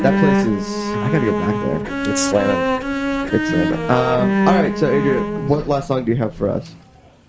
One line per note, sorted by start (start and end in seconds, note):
0.00 0.45 G3
0.45 1.84 G#3
1.89 2.35 C#4
2.35 2.81 C4
2.81 3.28 C#4
3.28 3.74 D#4
3.74 4.18 A#3
4.18 4.64 G3
4.65 5.58 G#3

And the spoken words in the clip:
That place is. I gotta go back there. It's slamming. It's slamming. Um. All right. So, Adrianne, what last song do you have for us?